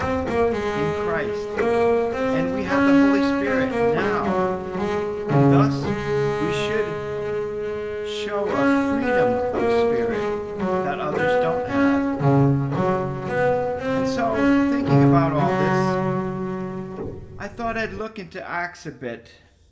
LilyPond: \new Staff \with { instrumentName = "double bass" } { \time 4/4 \tempo 4 = 113 c'8 ais8 gis2 ais4 | c'4 cis'4. c'8 ais8 gis8 | fis4 gis4 cis4 gis4~ | gis1 |
cis'4 b4 ais4 gis4 | fis4 b4 cis'4 cis4 | fis4 b4 c'4 cis'4 | cis4 fis2. | }